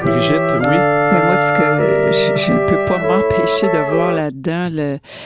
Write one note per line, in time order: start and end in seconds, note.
0.00 0.59 E3
0.00 0.60 G4
0.00 0.60 C#5
0.00 0.60 E5
0.59 1.79 D3
0.59 1.78 A4
0.59 3.00 D5
0.59 1.79 F5
1.78 3.01 G3
1.78 2.38 A#4
1.78 4.19 E5
2.41 3.01 G4
3.00 4.21 A3
3.00 3.61 E4
3.00 4.20 C#5
3.61 3.90 A4
3.90 4.20 G4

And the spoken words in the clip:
Brigitte, oui? Ben moi, ce que je, je ne peux pas m'empêcher de voir là-dedans le-